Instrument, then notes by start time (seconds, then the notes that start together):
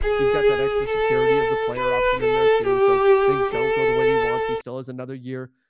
violin
0.02 G#4
0.86 A4
1.76 B4
2.20 A4
2.64 G4
3.51 A4